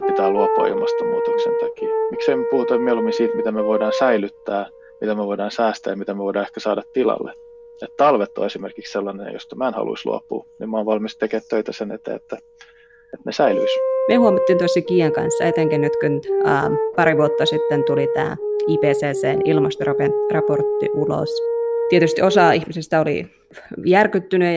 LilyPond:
\new Staff \with { instrumentName = "horn" } { \time 4/4 \tempo 4 = 85 g'8 a'8 ais'4. a'8 ais'4~ | ais'4 c''4 ais'2~ | ais'1~ | ais'1~ |
ais'2. c''4~ | c''4 ais'2 g'8 a'8 | ais'2 gis'4 g'4 | gis'2 ais'4. gis'8 | }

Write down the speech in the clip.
pitää luopua ilmastonmuutoksen takia. Miksei me puhuta mieluummin siitä, mitä me voidaan säilyttää, mitä me voidaan säästää ja mitä me voidaan ehkä saada tilalle. Et talvet on esimerkiksi sellainen, josta mä en haluaisi luopua, niin mä oon valmis tekemään töitä sen eteen, että, että ne säilyisi. Me huomattiin tosi Kian kanssa, etenkin nyt kun ää, pari vuotta sitten tuli tämä IPCCn ilmastoraportti ulos. Tietysti osa ihmisistä oli järkyttynyt